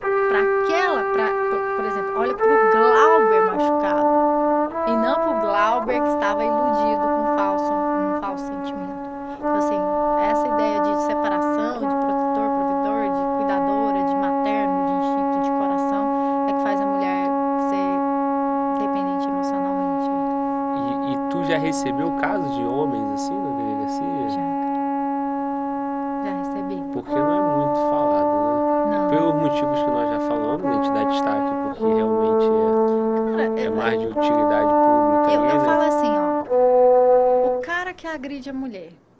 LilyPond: \new Staff \with { instrumentName = "trombone" } { \time 4/4 \tempo 4 = 51 g'2 a'4 d'4 | e'4 d'2 cis'4 | d'2 cis'2~ | cis'1~ |
cis'1~ | cis'2. d'4~ | d'2 cis'4 a4~ | a4 d'2 b4 | }